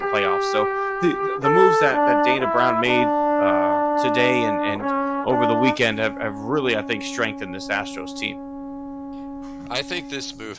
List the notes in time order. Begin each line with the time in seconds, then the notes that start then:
0.00 G4
1.43 A4
1.91 D4
2.40 E4
2.86 D4
4.79 C#4
5.30 D4
5.77 C#4